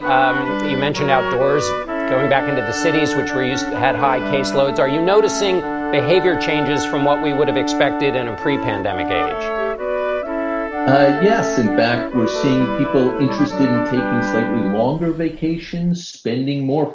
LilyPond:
<<
  \new Staff \with { instrumentName = "flute" } { \time 4/4 \tempo 4 = 129 b'2 cis''4 d''4 | e''4 fis''2.~ | fis''4 e''2. | fis''1~ |
fis''2 a''4 fis''4 | e''4 d''4 e''4 fis''4 | e''4 fis''8 e''8 d''2 | cis''4 d''4 b'2 | }
  \new Staff \with { instrumentName = "oboe" } { \time 4/4 fis'4 b'4 ais'4 b'4 | a'1 | b'2 a'2~ | a'1~ |
a'2.~ a'8 d''8 | cis''4 b'4 a'2~ | a'2 b'2~ | b'8 a'16 g'16 a'4 g'2 | }
  \new Staff \with { instrumentName = "clarinet" } { \time 4/4 d'2 fis'2 | e'4 d'2.~ | d'2. cis'4 | d'1~ |
d'2 e'4 d'8 a'8~ | a'8 g'8 fis'4 e'4 d'4 | cis'4 d'8 e'8 fis'4 e'4~ | e'4 d'2. | }
  \new Staff \with { instrumentName = "bassoon" } { \time 4/4 b4 g4 fis4 b4 | cis'4 d'4 d4 d'8 cis'8 | b8 a8 g4 a2 | d1 |
d'2 cis'4 d'4 | a4 b4 cis'4 d'4 | a4 d'8 cis'8 b8 a8 g8 e8 | a8 g8 fis8 d8 g2 | }
>>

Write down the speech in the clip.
Um, you mentioned outdoors, going back into the cities, which were used had high caseloads. Are you noticing behavior changes from what we would have expected in a pre-pandemic age? Uh, yes, in fact, we're seeing people interested in taking slightly longer vacations, spending more.